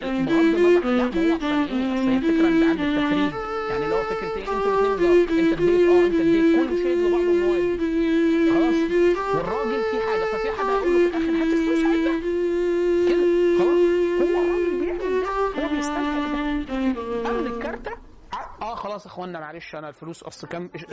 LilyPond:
\new Staff \with { instrumentName = "viola" } { \time 4/4 \tempo 4 = 108 c'8 e'8 f'8 b8 e'8 d'8 c'4 | e'4 d'4 a'2 | g'4 f'8 e'8 f'4 e'4 | f'2 e'2 |
f'8 g'8 a'2 g'8 f'8 | e'2 f'2~ | f'2. fis'8 g'8 | d'2 c'8 ais4. | }